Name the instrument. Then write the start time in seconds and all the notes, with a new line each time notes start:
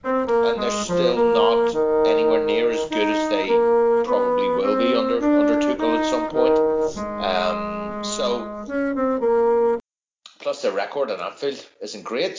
bassoon
0.04 C4
0.26 A#3
0.56 G#3
0.88 F3
1.14 A#3
1.72 D#3
2.90 D#4
3.47 A#3
4.05 B3
4.61 C4
5.19 D4
5.78 D#4
6.32 D#3
6.95 G#3
8.67 C#4
8.95 C4
9.20 A#3